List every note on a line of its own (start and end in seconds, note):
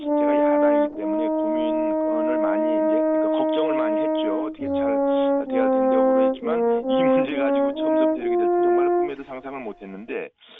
0.00 0.91 D4
0.92 4.56 D#4
4.59 5.45 C#4
5.45 6.36 C4
6.41 6.82 A#3
6.82 7.27 C4
7.29 7.72 C#4
7.72 8.18 D#4
8.20 9.11 F4